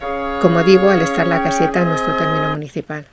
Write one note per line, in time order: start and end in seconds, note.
0.00 0.87 C#3
0.00 2.55 G#4
0.00 1.71 C#5
0.00 1.28 F5
0.90 1.74 C#4
1.30 1.71 G5
1.71 2.55 C4
1.71 2.55 D#5
1.71 2.55 G#5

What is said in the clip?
como digo, al estar la caseta en nuestro término municipal.